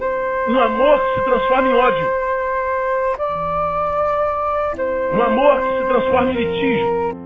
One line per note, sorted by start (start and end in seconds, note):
0.00 3.16 C5
3.18 4.75 D5
4.77 6.33 C5
6.33 7.12 A#4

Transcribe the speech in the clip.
Um amor que se transforma em ódio. Um amor que se transforma em litígio.